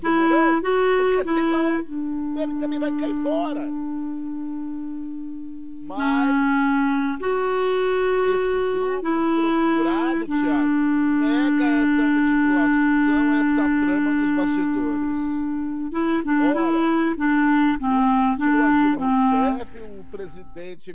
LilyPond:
\new Staff \with { instrumentName = "clarinet" } { \time 4/4 \tempo 4 = 98 e'4 fis'4 e'4 d'4~ | d'1~ | d'4.~ d'16 cis'2 fis'16~ | fis'2~ fis'8. e'4~ e'16~ |
e'8. d'2.~ d'16~ | d'1~ | d'2 e'8 d'8 e'4 | d'4 c'4 d'4 c'4 | }